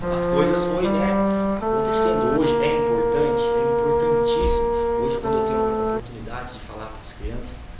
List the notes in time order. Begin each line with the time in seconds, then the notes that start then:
0.01 F3
0.83 G3
1.60 A3
2.41 A#3
5.22 A3